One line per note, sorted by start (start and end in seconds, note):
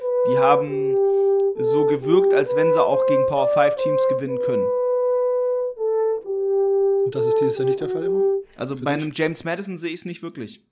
0.00 0.67 B4
0.67 1.55 G4
1.55 1.99 A4
2.01 2.45 G4
2.45 2.89 B4
2.89 3.33 C5
3.35 3.77 D5
3.77 4.21 C5
4.26 5.76 B4
5.76 6.21 A4
6.24 7.12 G4
7.12 7.55 A4
7.55 7.78 G4
7.79 8.00 F#4
8.00 8.44 G4